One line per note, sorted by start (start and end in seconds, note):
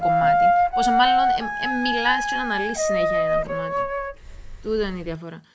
0.00 0.69 F5
0.70 1.39 F#5
1.39 2.76 G#5
2.76 3.45 D#5
3.46 4.15 C#5